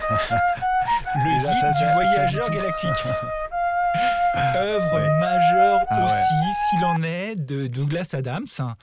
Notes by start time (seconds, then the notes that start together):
0.00 D#5
0.29 F5
0.59 F#5
0.86 A#5
1.04 F#5
1.15 G#5
1.45 F#5
1.73 F5
2.32 D#5
3.50 F5
4.67 D#5
5.25 F5
5.84 F#5
6.41 G#5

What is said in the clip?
le Déjà, guide ça, du ça- voyageur galactique. Œuvre Ouais. majeure Ah aussi, s'il en est, de Douglas Adams.